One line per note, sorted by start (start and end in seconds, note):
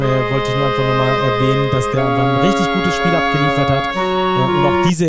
0.00 1.92 G#3
0.00 3.93 G#4
0.00 1.96 C5
0.00 1.95 D#5
1.92 2.91 C#4
1.92 4.90 C#5
1.92 3.92 F5
2.98 3.93 C#3
3.93 4.90 F#3
3.93 4.43 F#4
3.93 4.90 A#5
4.43 4.90 F4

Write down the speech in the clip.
äh, wollte ich nur einfach nochmal erwähnen, dass der einfach ein richtig gutes Spiel abgeliefert hat. Äh, und auch diese